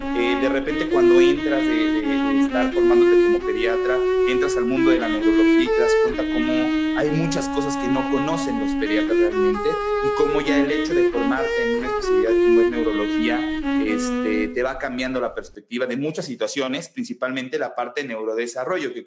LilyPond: \new Staff \with { instrumentName = "viola" } { \time 4/4 \tempo 4 = 132 cis'4. dis'8 f'4 dis'4~ | dis'8 cis'4 c'8 f'4. fis'8~ | fis'2~ fis'8 e'8 dis'8 e'8~ | e'8 a'4 dis'2 cis'8~ |
cis'2.~ cis'8 dis'8 | f'8 fis'8 gis'2 cis'8 dis'8 | f'8 cis'8 ais'4 gis'8 fis'8 f'4 | dis'2 cis'8 b4. | }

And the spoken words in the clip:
Eh, de repente cuando entras de, de, estar formándote como pediatra, entras al mundo de la neurología y te das cuenta cómo hay muchas cosas que no conocen los pediatras realmente y cómo ya el hecho de formarte en una especialidad como es neurología este, te va cambiando la perspectiva de muchas situaciones, principalmente la parte de neurodesarrollo, que